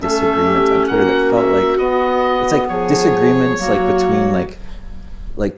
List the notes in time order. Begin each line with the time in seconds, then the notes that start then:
0.00 A3 C#4 A4 E5
0.44 G4
0.87 A#3 F#5
0.94 F#4
1.36 E5
1.77 B3 D#5
2.68 F3 G#4 C#5
3.57 F#3 A#3 F#4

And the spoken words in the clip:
disagreements on Twitter that felt like it's like disagreements like between like like